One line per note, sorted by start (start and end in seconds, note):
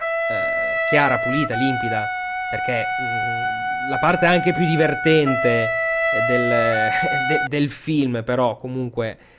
0.00 1.50 E5
1.51 5.25 F#5
5.25 6.72 E5
6.72 7.47 F#5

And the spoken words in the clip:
eh, chiara, pulita, limpida, perché mh, mm, la parte anche più divertente del, de, del film, però comunque